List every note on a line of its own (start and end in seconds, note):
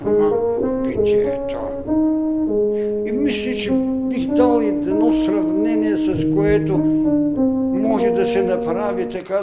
0.04 0.30 G#3
0.30 0.61 A#3
0.62 0.92 C4
0.95 1.23 G#3
1.23 1.84 C#4
1.87 2.47 D#4
2.47 3.67 G#3
3.67 4.28 C4
4.28 4.89 D4
4.90 6.12 D#4
6.14 6.73 D#3
6.73 7.04 D#4
7.04 7.34 D4
7.36 7.97 C4
7.97 9.17 A#3